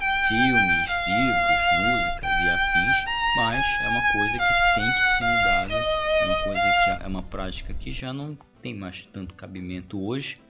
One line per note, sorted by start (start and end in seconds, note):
0.00 0.87 G5
0.87 2.18 F5
2.22 3.06 G5
3.06 3.49 A#5
3.51 4.38 G#5
4.38 4.79 F5
4.79 5.21 F#5
5.21 5.64 F5
5.69 6.54 D#5
6.54 6.97 F5